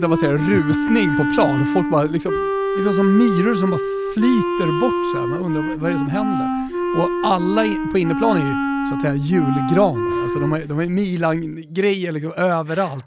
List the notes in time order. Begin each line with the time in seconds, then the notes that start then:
0.00 E4
0.33 D4
2.25 G4
4.18 F4
5.43 D#4
5.79 C#4
6.07 C4
6.69 F4
7.33 D#4
8.00 C#4
9.27 C4
9.91 F4